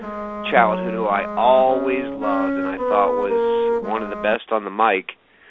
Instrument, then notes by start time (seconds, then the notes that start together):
bassoon
0.00 G#3
0.54 F#3
1.10 G#3
1.65 C#3
2.18 C#4
2.76 B3
3.28 A#3
3.81 G#3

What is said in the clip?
childhood who I always loved and I thought was one of the best on the mic.